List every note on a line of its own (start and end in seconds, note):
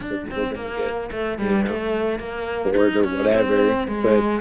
0.00 0.26 D4
0.30 0.55 C4
0.55 1.10 A#3
1.11 1.38 A3
1.38 1.66 G3
1.67 2.19 A3
2.19 2.74 A#3
2.76 3.04 D#4
3.04 3.31 C#4
3.33 3.87 C4
3.87 4.40 G#3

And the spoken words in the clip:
so people didn't get, you know, bored or whatever. But